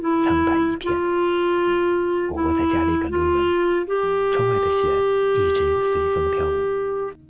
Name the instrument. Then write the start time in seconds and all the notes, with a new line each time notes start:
clarinet
0.00 E4
0.83 F4
2.34 E4
3.09 F4
3.86 G4